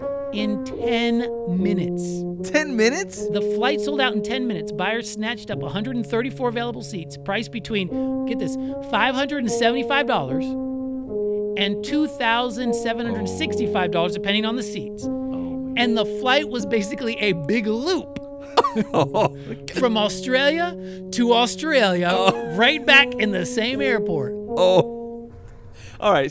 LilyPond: \new Staff \with { instrumentName = "tuba" } { \time 4/4 \tempo 4 = 76 cis'8 c'8 ais4 f4 fis4 | gis2. cis4~ | cis2 c'4 cis'4 | ais4 c'4 gis4 cis'4 |
ais4 gis2 c'4 | gis4 cis'2. | cis4 fis2. | ais4 b4 gis4 ais4 | }